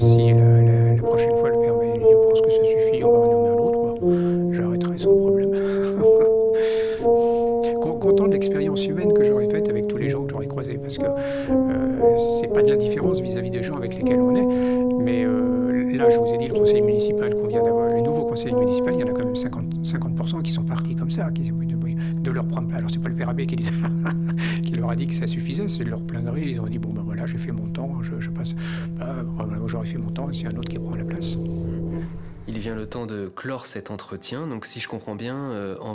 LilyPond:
\new Staff \with { instrumentName = "tuba" } { \time 4/4 \tempo 4 = 60 ais,4 ais4 a4 ais4 | f4 g4 a4 ais4 | g4 gis4 cis4 cis'8 c'8 | ais8 gis8 fis4 b2 |
ais8 gis4 ais4 b4 e8~ | e1~ | e1~ | e1 | }